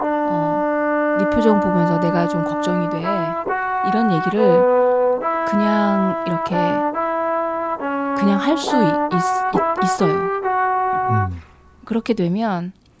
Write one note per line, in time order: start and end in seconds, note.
0.00 3.03 D4
3.03 3.46 E4
3.48 4.35 F#4
4.36 5.21 B3
5.21 6.51 E4
6.52 6.94 D4
6.94 7.79 E4
7.79 8.66 C#4
8.70 9.11 D4
9.11 9.54 F#4
9.57 9.77 E4
9.77 9.98 F#4
9.99 10.43 G4
10.43 11.30 F#4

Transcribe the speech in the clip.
어, 네 표정 보면서 내가 좀 걱정이 돼 이런 얘기를 그냥 이렇게 그냥 할수 있어요. 음, 그렇게 되면